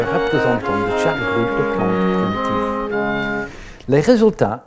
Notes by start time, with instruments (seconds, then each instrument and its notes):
0.00 cello A#3, trombone C#4, horn A#4, oboe F#5
0.31 cello C4, trombone D#4
0.59 cello C#4, trombone F4, horn G#4, oboe F5
0.87 cello C4, trombone D#4
1.17 cello A#3, trombone C#4, horn A#4
1.49 cello G#3
1.74 cello F#3, oboe D#5
2.32 cello G#3, trombone C4, horn G#4
2.90 cello C#3, trombone G#3, oboe F5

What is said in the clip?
représentants de chaque groupe de plantes primitives. Les résultats